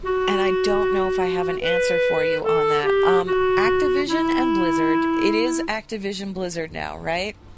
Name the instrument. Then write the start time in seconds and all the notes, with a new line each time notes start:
clarinet
0.03 F#4
1.61 B4
2.43 A4
2.83 G4
3.24 F#4
4.05 E4